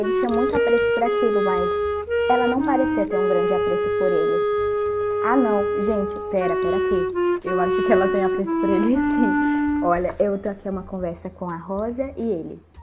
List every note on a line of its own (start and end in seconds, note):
0.00 0.25 F#4
0.27 0.51 G#4
0.51 1.02 A#4
1.02 2.04 G#4
2.06 2.56 A#4
2.56 3.07 D#4
3.07 6.37 G#4
6.37 7.12 F#4
7.12 7.37 F4
7.44 8.43 F#4
8.43 8.91 E4
8.91 9.92 D4